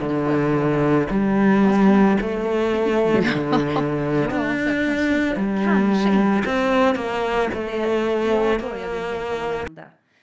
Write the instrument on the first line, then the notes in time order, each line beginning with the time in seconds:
cello
0.00 D3
1.10 G3
2.21 A3
3.23 D3
4.30 D4
5.36 G3
6.45 C4
6.95 A#3
7.53 A3
8.59 A#3